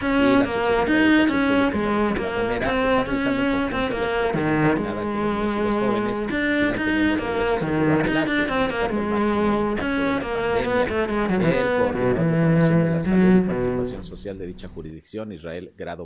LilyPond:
\new Staff \with { instrumentName = "cello" } { \time 4/4 \tempo 4 = 138 cis'4 ais4 dis'4 cis'4 | gis4 ais4 c'4 cis'4~ | cis'8 c'8 ais4 dis4 gis4~ | gis2~ gis8 d'4 dis'8~ |
dis'8 ais4 dis4 dis'8 d'8 c'8 | ais8 gis2 cis'4 ais8~ | ais8 b8 a8 gis8 fis16 e16 b4 b,8 | e2 fis4 b,4 | }